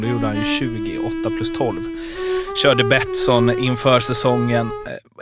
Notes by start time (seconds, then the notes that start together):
0.02 C#4
0.33 D4
0.61 E4
2.14 F#4
2.45 G4
3.05 F#4
3.65 G#4